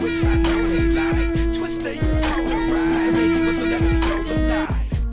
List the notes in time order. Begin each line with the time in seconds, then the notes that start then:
0.00 E4
1.95 D#4
2.33 E4
4.26 D#4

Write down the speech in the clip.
whips, I know they like. Twister, you told her right. I make you a celebrity overnight.